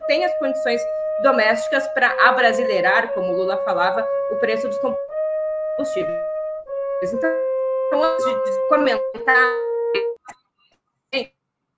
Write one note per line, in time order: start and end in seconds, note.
0.00 2.03 D#5
2.07 3.06 C5
3.06 5.08 C#5
5.08 6.61 D#5
6.65 7.13 C#5
7.13 9.16 C5
9.17 10.16 A#4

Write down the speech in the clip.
tem as condições domésticas para abrasileirar, como Lula falava, o preço dos combustíveis. Então, antes de comentar